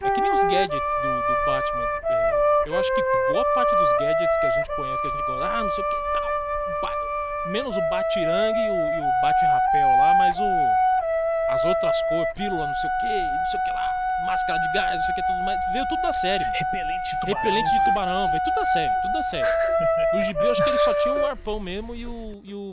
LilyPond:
\new Staff \with { instrumentName = "flute" } { \time 4/4 \tempo 4 = 90 g'4 d''2 e''8 d''8 | c''4 d''4 e''4 d''4~ | d''2.~ d''8 e''8~ | e''4. fis''4 g''4 fis''8~ |
fis''8 e''2 fis''4.~ | fis''1~ | fis''2 a''8 g''8 fis''4~ | fis''4 e''4. d''4. | }